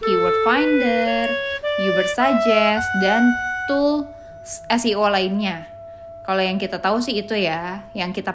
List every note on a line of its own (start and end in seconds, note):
0.01 0.54 A4
0.54 1.06 B4
1.06 1.61 C#5
1.62 2.16 D5
2.18 2.73 E5
2.73 3.81 F#5
3.81 8.17 E5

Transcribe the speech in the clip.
Keyword Finder, Uber Suggest, dan tool SEO lainnya. Kalau yang kita tahu sih itu ya, yang kita